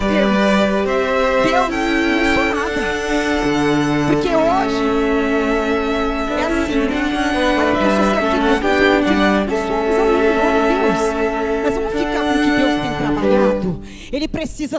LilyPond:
<<
  \new Staff \with { instrumentName = "violin" } { \time 4/4 \tempo 4 = 141 d''2 e''2 | g''2 fis''2~ | fis''2 e''2~ | e''1~ |
e''16 fis''2 e''4. fis''16~ | fis''16 g''4 fis''4 e''4.~ e''16~ | e''1 | fis''2. b'4 | }
  \new Staff \with { instrumentName = "violin" } { \time 4/4 b'2 c''2 | a'1~ | a'1~ | a'1~ |
a'4~ a'16 b'2 a'8.~ | a'16 g'4 d''4 a'4.~ a'16~ | a'1~ | a'2. g'4 | }
  \new Staff \with { instrumentName = "viola" } { \time 4/4 g'1 | e'2 d'2~ | d'2 cis'2~ | cis'2~ cis'8. d'8 e'8 cis'16~ |
cis'16 d'2. cis'8.~ | cis'16 d'2 cis'4.~ cis'16~ | cis'1 | d'1 | }
  \new Staff \with { instrumentName = "cello" } { \time 4/4 g2 c'2 | cis'2 d'2 | d2 a2~ | a2~ a8. b8 cis'8 a16~ |
a16 d'8 cis'8 b8 a8 g4 a8.~ | a16 b4 g4 a4.~ a16~ | a1 | d'2 d4 g4 | }
>>